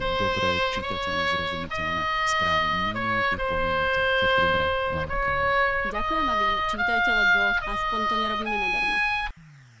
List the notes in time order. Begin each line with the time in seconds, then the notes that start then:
0.00 C5
0.82 C#5
1.70 D#5
2.94 C#5
3.38 C5
5.08 C#5
5.93 D#5
6.77 F5
7.61 D#5
8.45 G#5